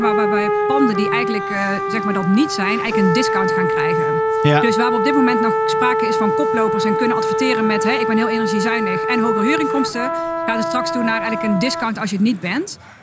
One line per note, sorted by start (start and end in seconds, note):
0.00 0.94 G#4
0.94 2.87 G4
2.90 9.91 A4
9.91 11.85 E4